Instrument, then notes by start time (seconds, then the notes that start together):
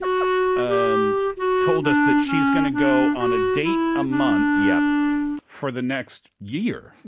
clarinet
0.01 F#4
0.67 G4
1.37 F#4
1.81 D4
2.25 C#4
2.71 D4
3.16 F#4
3.61 E4
4.08 D4